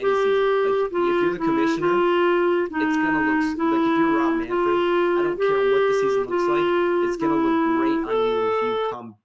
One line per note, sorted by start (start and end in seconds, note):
0.00 0.90 G4
0.90 1.35 F4
1.36 1.78 E4
1.78 2.68 F4
2.69 3.56 D#4
3.56 4.45 E4
4.47 5.36 F4
5.36 6.26 G4
6.28 7.17 F4
7.17 8.06 E4
8.06 8.94 A4